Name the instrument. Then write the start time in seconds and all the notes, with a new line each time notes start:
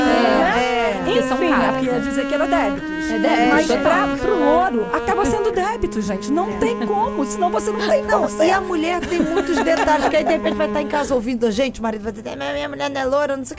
cello
0.00 C4
0.47 A#3
0.93 C4
1.85 C#4
2.78 D#4
3.73 C#4
4.18 B3
4.62 A#3
5.55 G#3
9.22 C#4
10.16 G#3